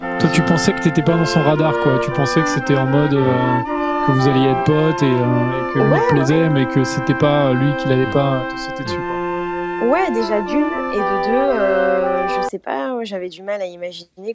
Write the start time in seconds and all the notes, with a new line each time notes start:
0.00 F3 C4 A4 F5
1.00 A3 F4
1.07 C5
1.54 A#3 A#4 D5
2.07 B3 D5 G5
2.34 D4
2.59 C4 D#4 C5
2.86 D4 A#4
2.99 D#4
3.11 C#4 G4 A4 A5
3.37 E4
3.64 D4 F4 D5 A#5
3.76 A5
4.17 E4 G4 G5
4.41 C5
4.68 F4 A5
4.97 E4
5.22 D4 D5
5.49 C4
5.72 A#3 G5
6.26 C4 E4 C5
8.85 F3 F4 A5
9.93 F4
10.17 E4
10.45 D4 D5
10.72 C4
10.94 B3 G4 G5
11.47 C4 C5 E5
11.72 F5
12.01 D5 G5
12.26 B3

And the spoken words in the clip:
Toi tu pensais que t'étais pas dans son radar quoi. Tu pensais que c'était en mode euh, que vous alliez être potes et, euh, et que lui Ouais, te plaisait, mais que c'était pas lui qui allait Mm. pas te sauter dessus quoi. Ouais, déjà d'une et de deux, euh, je sais pas, j'avais du mal à imaginer